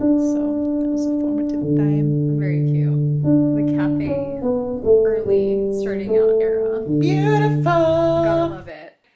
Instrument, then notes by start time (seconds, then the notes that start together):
tuba
0.00 D4
1.61 D3
3.23 D4
4.07 C#4
4.41 B3
4.84 A3
5.25 G3
6.07 A3
6.86 D3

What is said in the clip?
So that was a formative time. Very cute. The cafe, early starting out era. Beautiful. Gotta love it.